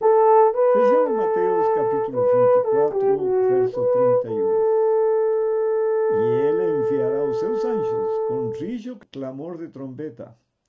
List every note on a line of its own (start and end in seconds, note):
0.01 0.54 A4
0.54 1.06 B4
1.06 2.12 A4
2.13 2.64 B4
2.64 2.91 A4
2.91 3.18 G4
3.18 3.71 F#4
3.73 4.26 B4
4.26 8.77 A4